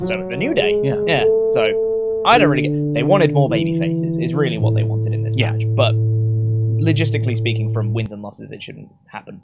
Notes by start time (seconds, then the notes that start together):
0.00 F#3
0.56 G#3
1.15 A3
2.32 D3
3.46 E3
4.59 A2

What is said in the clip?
So the New Day, Yeah. yeah. So I don't really get. They wanted more baby faces. Is really what they wanted in this Yeah. match. But logistically speaking, from wins and losses, it shouldn't happen.